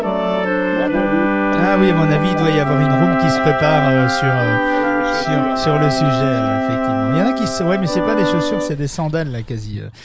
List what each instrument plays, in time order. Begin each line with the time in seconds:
0.00 bassoon F#3, clarinet A3 D5, oboe A4
0.44 clarinet D4 C5
0.87 bassoon G3, oboe G4, clarinet B4
2.63 bassoon C4, clarinet C4 E5
3.95 clarinet F5
4.37 bassoon B3, clarinet D4 G5
4.81 clarinet F5
5.22 clarinet C4 E5, bassoon C4
7.84 bassoon B3, clarinet D4 D5